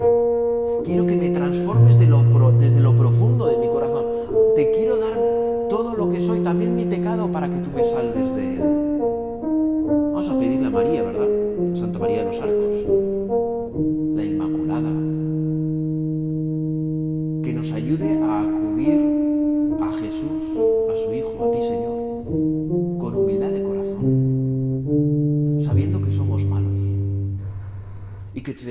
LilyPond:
\new Staff \with { instrumentName = "tuba" } { \time 4/4 \tempo 4 = 70 ais4 f4 ais,2 | ais4 a4 ais4 f4~ | f4 ais8 c'8 d'8 ais8 dis'8 d'8 | c'8 ais8 gis8 f8 ais8 gis8 g8 ais8 |
dis1~ | dis4 dis'4 d'4 dis'4 | a4 ais4 dis8 f8 g4 | c4 d4 g,2 | }